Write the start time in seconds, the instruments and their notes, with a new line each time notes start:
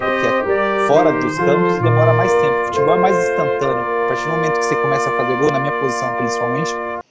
0.00 tuba C4, trombone G4, horn C5, trumpet D#5
0.45 tuba G3, horn A#4, trumpet D5
0.90 tuba D#3, trumpet C5
1.37 tuba F3, trombone F4, horn A4
1.79 tuba A#2, horn A#4, trumpet D5
2.26 tuba A#3
2.72 tuba A3, horn C5, trumpet C5
3.61 tuba A#3, horn A#4, trumpet D5